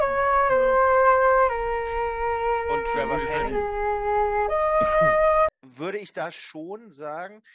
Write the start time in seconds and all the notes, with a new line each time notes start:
0.00 C#5
0.49 C5
1.49 A#4
3.50 G#4
4.48 D#5